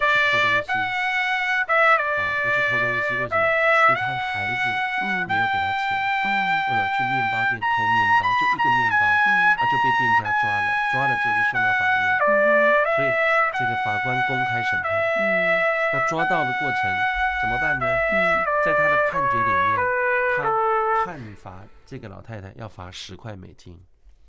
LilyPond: \new Staff \with { instrumentName = "trumpet" } { \time 4/4 \tempo 4 = 91 d''4 fis''4. e''8 d''4~ | d''4 e''4 fis''2 | g''2.~ g''8 ais''8~ | ais''8 b''8 ais''8 gis''4 ais''4 gis''8~ |
gis''4. fis''4 d''4 e''8~ | e''8 fis''2 e''4.~ | e''8 fis''2~ fis''8 e''4 | d''4 cis''4 b'4 a'4 | }